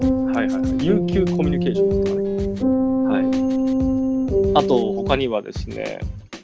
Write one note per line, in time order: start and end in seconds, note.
0.00 0.86 C4
0.88 1.73 F3
1.73 2.59 G3
2.60 4.29 C4
4.29 5.15 G3